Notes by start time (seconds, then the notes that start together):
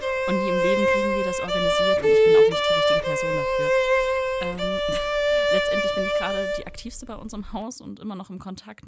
0.00 C5
1.48 D5
2.02 A4
2.51 D5
3.02 C5
4.58 D5